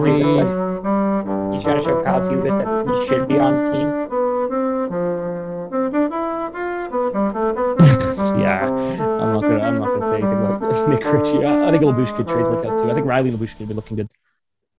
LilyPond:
\new Staff \with { instrumentName = "bassoon" } { \time 4/4 \tempo 4 = 147 d8 e8 fis4 g4 g,4 | d8 e8 fis4 g8 a8 b8 c'8 | d'2 b4 c'4 | f2 c'8 d'8 e'4 |
f'4 b8 g8 a8 b8 c'4 | g4 c4 a4 d'8 cis'8 | b8 a8 g4 a4 d4 | d'4 gis4 e4 a4 | }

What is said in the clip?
we... Dubas like he's trying to show Kyle Dubas that he should be on the team. yeah, I'm not gonna I'm not gonna say anything about Nick Ritchie. I think Lyubushkin trades worked out too. I think Riley and Lyubushkin have been looking good.